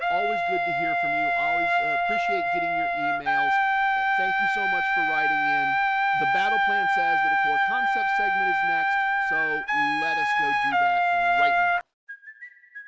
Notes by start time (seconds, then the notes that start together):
0.00 F5
3.24 G5
9.67 G#5
10.71 F5